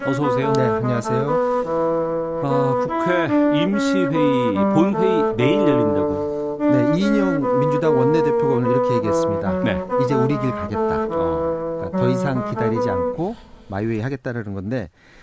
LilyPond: \new Staff \with { instrumentName = "bassoon" } { \time 4/4 \tempo 4 = 146 cis'8 b8 a4 gis8 a8 b4 | e2 b4 e'4 | d'4 cis'4 b4 g4 | a4 d2. |
d'4 cis'4 b4 ais4~ | ais4 b4 e4 fis4 | b8 a8 gis4 a4 e4~ | e4 fis4 gis8 a8 b4 | }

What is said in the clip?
어서 오세요. 네, 안녕하세요. 아, 국회 임시회의 본회의 내일 열린다고요? 네, 이인영 민주당 원내대표가 오늘 이렇게 얘기했습니다. 네. 이제 우리 길 가겠다. 어. 그러니까 더 이상 기다리지 않고 마이웨이 하겠다라는 건데